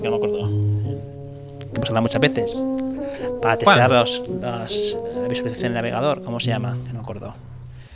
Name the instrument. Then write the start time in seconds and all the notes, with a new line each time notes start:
tuba
0.00 G#3
0.41 G#2
0.84 C#3
1.73 C#4
2.12 C4
2.37 A#3
2.53 C4
2.97 C#4
3.20 B3
3.39 A#3
3.84 B3
4.27 F#3
4.69 G#3
4.91 A#3
5.13 B3
5.58 F#3
6.43 B2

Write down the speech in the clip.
Que no me acuerdo. Que hemos hablado muchas veces. Para testear las visualizaciones del navegador, ¿cómo se llama? Que no me acuerdo.